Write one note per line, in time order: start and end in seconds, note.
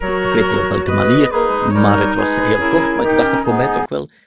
0.00 0.87 F#3
0.00 1.29 F#4
0.00 0.85 A#4
0.00 0.87 C#5
0.86 1.32 B3
0.86 1.29 B4
0.86 1.30 D#5
1.29 1.49 A#3
1.29 1.74 D#4
1.29 1.72 G#4
1.29 1.69 B4
1.49 1.70 G#3
1.69 2.16 G3
1.69 2.58 D#4
1.69 2.17 A#4
1.69 2.12 C#5
2.16 2.56 G#3
2.16 3.03 G#4
2.16 2.60 B4
2.56 3.00 C#3
2.56 3.01 E4
2.56 3.45 A#4
3.01 3.44 D#3
3.01 3.22 D#4
3.01 3.42 G4
3.22 3.44 C#4
3.42 3.86 G#2
3.42 3.86 B3
3.42 3.85 D#4
3.42 3.86 G#4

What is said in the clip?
ik weet niet op welke manier, maar het was heel kort, maar ik dacht voor mij toch wel